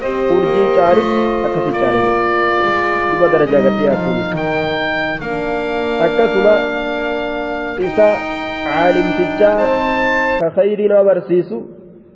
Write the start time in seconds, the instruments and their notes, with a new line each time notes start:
0.00 double bass C4, horn G4, saxophone C5, oboe D#5
0.43 double bass A#3
0.86 double bass A3, horn F4
1.72 double bass A#3, saxophone A#4, oboe D5
2.63 double bass G#3
3.45 double bass G3, horn D#4, oboe D#5
3.91 double bass F3, oboe F5
4.34 double bass D#3, oboe G5
5.20 double bass A#3, horn D4, oboe F5
7.81 horn D#4, double bass D#4, oboe G5
8.68 double bass D4
9.55 double bass C4, saxophone C5, oboe A5